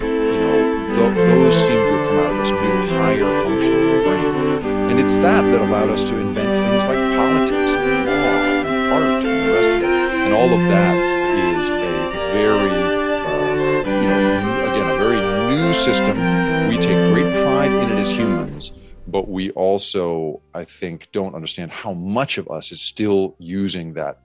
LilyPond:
<<
  \new Staff \with { instrumentName = "violin" } { \time 4/4 \tempo 4 = 104 a'2 c''2 | b'4 c''8 b'8 a'2 | g'2. d''4 | e''4 g''4 f''4 e''4 |
f''4 g''4 a''2~ | a''4 ais''4 a''2 | g''2. f''4 | g''4 d''2. | }
  \new Staff \with { instrumentName = "violin" } { \time 4/4 e'2 a'2 | g'2. fis'4 | d'2. g'4~ | g'1 |
a'4 ais'8 c''2~ c''8 | d''2.~ d''8 c''8 | b'4 c''4 d''4 c''4 | ais'4 a'4 g'4. f'8 | }
  \new Staff \with { instrumentName = "viola" } { \time 4/4 c'4. b8 a4 d'4~ | d'4 c'8 d'8 e'4 d'8 c'8 | b1 | c'4 d'8 c'8 d'4 c'4~ |
c'8 f'4 e'8 f'2~ | f'4 g'2 fis'4 | d'4 g'2 c'4~ | c'2. b4 | }
  \new Staff \with { instrumentName = "cello" } { \time 4/4 a4. g8 f8 e8 d4 | g8 fis8 e8 d8 c4 d4 | g,2. g4 | c'4 b2 c'4 |
a4 c'4 f4 f'8 e'8 | d'8 c'8 ais8 c'8 d'4 d4 | g4 c'4 ais4 a8 g8 | f8 e8 f4 g2 | }
>>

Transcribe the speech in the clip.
you know th- those seem to have come out of this new higher functioning brain. And it's that that allowed us to invent things like politics and law and art and the rest of it. And all of that is a very uh, you know, again, a very new system. We take great pride in it as humans, but we also, I think, don't understand how much of us is still using that